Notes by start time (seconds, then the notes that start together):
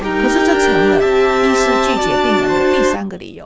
0.00 D#4 G4 A#4 G5
0.52 D4
0.99 C4 E5 A5
1.96 D4 F#4 D5
2.47 C5